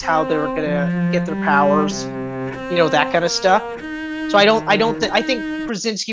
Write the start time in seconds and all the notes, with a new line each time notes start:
0.02 C4
0.65 F3
1.27 G3
1.90 C3
2.54 C4
3.15 A#3
3.80 D#4
4.39 D#3
5.08 D#4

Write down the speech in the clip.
how they're going to get their powers, you know, that kind of stuff. So I don't, I don't think, I think Krasinski